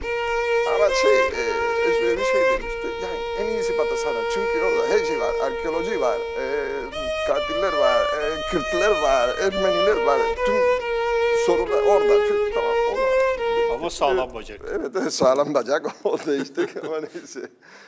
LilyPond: \new Staff \with { instrumentName = "violin" } { \time 4/4 \tempo 4 = 139 ais'2 c''4 ais'4~ | ais'4 c''4 ais'2~ | ais'1~ | ais'1 |
dis''4 d''2 dis''4~ | dis''2 d''4 ais'4 | b'4 ais'2 gis'4~ | gis'4 ais'4 c''4 ais'4 | }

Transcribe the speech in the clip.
ama şey, e, işte bir şey demişti, yani en iyisi Patasana çünkü orada her şey var, arkeoloji var, e, katiller var, e, Kürtler var, Ermeniler var, tüm sorular orada. Tamam, o zaman. demişti. Ama sağlam bacak. Evet, evet, sağlam bacak, o değişti ama neyse.